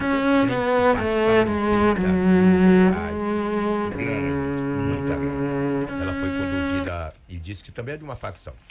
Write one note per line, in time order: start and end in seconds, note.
0.00 0.48 C#4
0.48 0.97 B3
0.98 1.46 A3
1.46 1.95 G#3
1.97 2.92 F#3
2.92 3.91 G#3
3.93 5.88 C#3
5.88 6.86 C#4